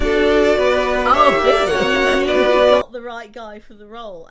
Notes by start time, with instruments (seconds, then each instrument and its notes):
0.00 cello D4, viola F#4, violin A4 D5
0.58 cello B3, violin B4
1.12 cello A#3, viola G4, violin C#5 E5
1.44 violin D5
1.66 viola F#4, violin C#5 F#5
2.25 cello B3, violin B4 D5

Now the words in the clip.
neighbours. Oh, really? So he knew he'd got the right guy for the role.